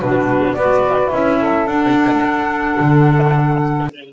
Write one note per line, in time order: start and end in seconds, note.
0.00 0.55 B2
0.00 0.57 D4
0.00 0.55 F#4
0.00 0.54 B4
0.54 1.11 B3
0.54 1.11 F#4
0.54 1.39 B4
0.54 1.09 D5
1.11 1.66 C#4
1.11 1.67 E4
1.11 1.67 E5
1.39 3.89 A4
1.66 2.77 D4
1.66 3.89 D4
1.66 3.89 F#5
2.80 3.89 D3